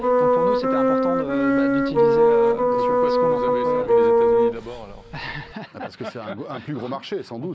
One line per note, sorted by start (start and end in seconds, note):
0.00 0.60 B3
0.60 1.25 C4
1.26 1.91 C#4
1.94 2.55 A#3
2.55 3.84 B3
3.87 4.51 A#3